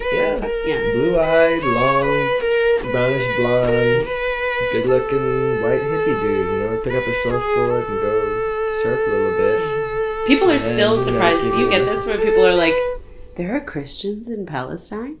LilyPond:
\new Staff \with { instrumentName = "viola" } { \time 4/4 \tempo 4 = 148 b'4 ais'2 b'4 | cis''4 b'4 ais'4 b'4~ | b'4 ais'4 b'2 | a'1~ |
a'4 b'4 gis'4 a'4~ | a'1~ | a'2. g'4~ | g'2 a'4 b'4 | }